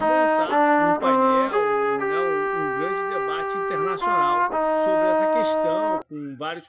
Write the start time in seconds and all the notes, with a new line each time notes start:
0.00 D#4
0.50 D4
1.01 C4
1.51 G#4
1.99 G4
4.00 F4
4.52 D#4